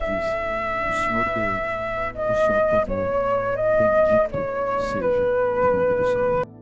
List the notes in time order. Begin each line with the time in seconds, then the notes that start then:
0.00 E5
2.14 D#5
2.87 C#5
3.56 D#5
4.31 C#5
5.01 B4